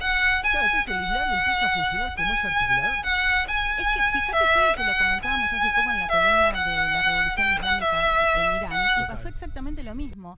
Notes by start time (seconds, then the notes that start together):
0.00 F#5
0.43 G#5
0.87 F#5
2.16 G#5
3.03 F#5
3.47 G#5
4.32 E5
4.76 F#5
5.22 G#5
6.09 E5
6.54 F#5
7.36 G5
7.62 F#5
7.80 E5
8.70 F#5